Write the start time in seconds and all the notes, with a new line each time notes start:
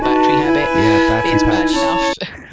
0.00 D#4 F#4 B4 A5
0.44 E4 G#5
1.30 D#4
1.71 C#4 C#5 A5